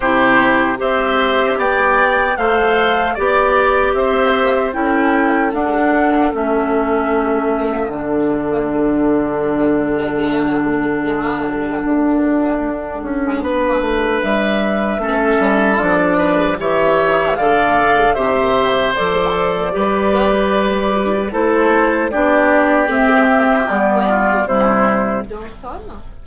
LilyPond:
<<
  \new Staff \with { instrumentName = "flute" } { \time 4/4 \tempo 4 = 76 c''4 e''4 g''4 f''4 | d''4 e''4 g''4 fis''4 | e''2 fis''2~ | fis''1~ |
fis''2 e''2 | d''4 e''4 f''4 e''4 | d''2. c''4 | d''4 e''4 d''4 c''4 | }
  \new Staff \with { instrumentName = "oboe" } { \time 4/4 g'4 c''4 d''4 c''4 | d''4 c''4 a'2~ | a'1~ | a'1~ |
a'4 b'2 a'4~ | a'8 b'8 cis''4 d''4 c''4~ | c''4 b'2 a'4 | g'2~ g'8 f'8 e'4 | }
  \new Staff \with { instrumentName = "clarinet" } { \time 4/4 e'4 g'2 a'4 | g'2 e'4 d'4 | cis'2 d'2~ | d'1~ |
d'2. cis'4 | d'4 g'4 a'4 g'4 | a'4 g'2 e'4 | d'4 c'4 b4 g4 | }
  \new Staff \with { instrumentName = "bassoon" } { \time 4/4 c4 c'4 b4 a4 | b4 c'4 cis'4 d'4 | a2 d2~ | d2. d'4~ |
d'8 cis'8 b8 a8 g4 a8 g8 | f4 e4 d4 c4 | f4 g2 a4 | b4 c'4 g4 c4 | }
>>